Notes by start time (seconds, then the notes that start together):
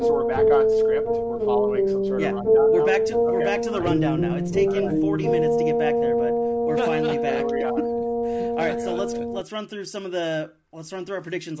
0.00 A#3
0.35 A3
1.04 A#3
1.39 G#3
1.73 G3
2.45 A3
3.11 A#3
3.86 D#3
4.16 F3
4.53 G3
4.87 D#3
5.23 A#3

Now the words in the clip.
So we're back on script. We're following some sort yeah, of rundown. We're now? back to okay. we're back to the rundown now. It's taken right. forty minutes to get back there, but we're finally back. we are. All right, so let's let's run through some of the let's run through our predictions